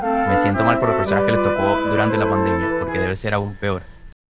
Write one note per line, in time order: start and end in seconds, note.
0.00 0.24 A3
0.00 0.28 C4
0.00 0.52 A4
0.00 0.52 F5
0.24 0.50 B3
0.24 0.54 D4
0.52 1.04 C4
0.52 0.80 E4
0.52 0.78 G4
0.52 1.05 E5
0.80 1.05 F#4
0.80 1.06 A4
1.04 1.56 G3
1.04 1.31 G4
1.04 2.33 B4
1.04 1.55 D5
1.31 1.56 F4
1.55 2.09 G#3
1.55 3.11 E4
1.55 1.80 E5
1.83 2.08 D5
2.08 2.58 A3
2.08 2.58 C5
2.33 2.84 A4
2.58 3.10 E3
2.58 3.10 B4
2.87 3.13 G#4